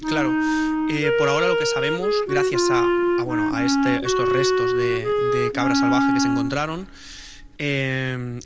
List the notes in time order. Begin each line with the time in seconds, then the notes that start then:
0.00 D#4
1.00 A#4
1.99 G#4
2.26 F#4
2.51 F4
3.25 D#4
3.51 C#4
4.01 F#4
5.01 G#4
5.53 C#4